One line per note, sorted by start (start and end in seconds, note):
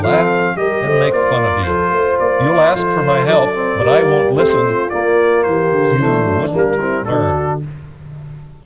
0.00 0.56 F3
0.00 0.56 C4
0.00 0.54 A4
0.00 0.57 F5
0.56 0.83 G3
0.56 1.10 G4
0.56 0.85 A#4
0.56 1.11 D#5
0.85 1.12 A3
0.85 1.35 C5
1.11 1.65 A#3
1.11 3.27 F4
1.11 1.63 D5
1.35 1.62 A#4
1.63 1.90 F3
1.63 1.92 A4
1.63 2.17 C5
1.90 2.17 A3
1.90 2.46 C5
2.19 2.74 A#3
2.19 2.73 D5
2.46 2.73 A#4
2.74 3.27 F3
2.74 3.84 A4
2.74 3.26 C5
3.26 3.79 F#3
3.26 3.54 D4
3.26 4.34 D5
3.54 3.81 C4
3.79 4.33 G3
3.79 4.35 A#3
3.79 4.64 G4
4.36 4.90 A3
4.36 4.90 C4
4.36 4.89 C5
4.64 5.45 F4
4.89 5.99 A#3
4.89 5.46 A#3
4.89 5.43 D5
5.43 5.71 E3
5.43 5.98 G4
5.43 6.51 C5
5.71 5.98 D3
5.98 6.24 E3
5.98 6.51 A3
5.98 6.78 D4
6.24 6.51 F#3
6.51 7.07 G3
6.51 6.78 A#3
6.57 7.04 A#4
6.78 7.06 C4
6.78 7.05 E4
7.04 7.63 D3
7.04 7.60 D4
7.04 7.63 F#4
7.04 7.58 A4